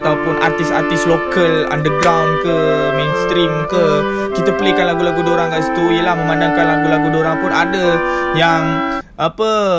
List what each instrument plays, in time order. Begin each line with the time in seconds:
0.00 bassoon D3, clarinet F4, oboe A4, flute D5
0.58 bassoon D4
1.24 bassoon C4
1.84 bassoon B3, clarinet G4, oboe D5
2.45 bassoon C4, oboe C5, flute E5
3.04 bassoon F3, clarinet A4, flute D5
3.68 bassoon G3, clarinet G4, oboe B4
4.30 bassoon C4, oboe C5, flute E5
4.58 bassoon D4, flute F#5
4.88 bassoon E4, oboe B4, flute G5
5.23 bassoon B3
5.49 bassoon C4, clarinet E4, oboe A4
5.83 bassoon A3
6.12 bassoon D4, clarinet D4, flute F#5
7.19 bassoon C#4, clarinet E4, flute G5
7.80 bassoon B3, clarinet F4, oboe D5
8.41 bassoon C#4, clarinet E4, oboe E5